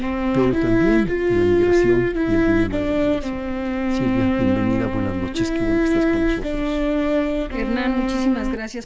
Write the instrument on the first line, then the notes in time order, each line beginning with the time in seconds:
viola
0.00 C4
0.53 E4
1.07 F4
2.14 E4
2.71 D4
3.21 C4
5.34 E4
6.42 D4
7.50 C4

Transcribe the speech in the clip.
pero también de la migración y el dilema de la migración. Silvia, bienvenida, buenas noches, qué bueno que estás con nosotros. Hernán, muchísimas gracias.